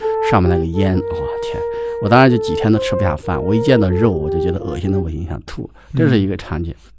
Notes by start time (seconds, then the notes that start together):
0.00 A4
0.43 G4
0.73 A4
0.92 A#4
2.27 A4
2.73 C5
3.23 A#4
3.89 A4
4.11 G4
4.58 F4
4.83 G4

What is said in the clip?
上面那个烟，哇天！我当时就几天都吃不下饭，我一见到肉我就觉得恶心的不行，想吐，这是一个场景。